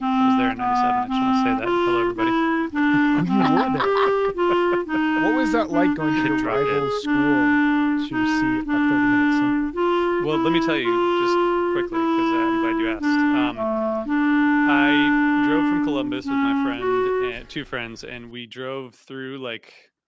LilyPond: \new Staff \with { instrumentName = "clarinet" } { \time 4/4 \tempo 4 = 111 c'4 b4 c'4 f'4 | e'4 d'4 c'4 g'4 | f'4 dis'4. d'8 dis'4 | gis'4 d'2 dis'4 |
d'2 f'4 e'4 | f'2 e'2 | d'4 a4 d'2~ | d'2 cis'4 fis'4 | }